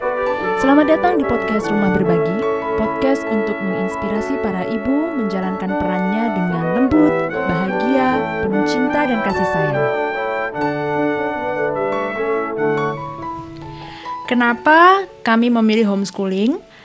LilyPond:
<<
  \new Staff \with { instrumentName = "trumpet" } { \time 4/4 \tempo 4 = 148 d''2. e''4 | fis''4 e''2.~ | e''1~ | e''2 fis''2~ |
fis''16 dis''8. e''4 fis''4 g''4~ | g''4 fis''4 g''4 a''4 | g''2 fis''2~ | fis''4 e''2 fis''4 | }
  \new Staff \with { instrumentName = "horn" } { \time 4/4 b'4 a'8 c''8 b'4 a'4~ | a'1~ | a'1~ | a'1 |
b'4 g'4 a'4 g'4 | a'2 b'8 cis''8 d''4~ | d''4 cis''4 a'2 | b'2 a'2 | }
  \new Staff \with { instrumentName = "trombone" } { \time 4/4 fis'8 g'8 a'4 g'4 cis'4 | d'4 cis'2.~ | cis'1~ | cis'2 d'2 |
fis'4 b4 c'4 d'4 | a4 d'4. e'8 fis'4 | e'8 d'8 e'4 d'2~ | d'2 cis'4 a4 | }
  \new Staff \with { instrumentName = "tuba" } { \time 4/4 b4 fis4 g8 a8 g8 fis8 | e8 d8 a2.~ | a1~ | a2 d'2 |
b4 e4 a4 b4 | cis'4 d'4 b4 fis8 g8 | a2 d4 d'8 cis'8 | b8 a8 g4 a4 d4 | }
>>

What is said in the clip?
Selamat datang di podcast Rumah Berbagi, podcast untuk menginspirasi para ibu menjalankan perannya dengan lembut, bahagia, penuh cinta, dan kasih sayang. Kenapa kami memilih homeschooling?